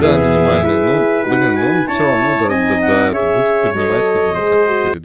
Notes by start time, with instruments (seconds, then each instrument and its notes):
0.00 tuba E3, horn B3, trumpet G#4, clarinet E5
0.62 tuba E4, horn G#4, trumpet B4
1.22 tuba D#4, horn F#4, clarinet F#5
1.55 clarinet G#5
1.86 tuba C#4, horn E4, trumpet C#5, clarinet A5
2.48 tuba C4, horn D#4, trumpet D#5, clarinet G#5
2.81 clarinet F#5
3.11 tuba C#4, horn G#4, trumpet C#5, clarinet E5
3.72 tuba F#3, horn A4, clarinet D#5
4.34 tuba G#3, horn G#4, trumpet C5
4.66 horn F#4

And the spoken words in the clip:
Да, наверное, минимальный. Ну, блин, ну он все равно, да, да, да, это будет поднимать, видимо, как-то перед